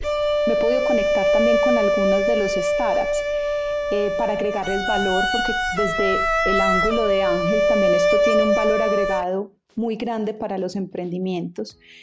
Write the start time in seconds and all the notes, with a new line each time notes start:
0.03 D5
4.62 F#5
5.76 E5
6.90 D5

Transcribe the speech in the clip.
me he podido conectar también con algunos de los startups. Eh, para agregarles valor, porque desde el ángulo de Ángel también esto tiene un valor agregado muy grande para los emprendimientos.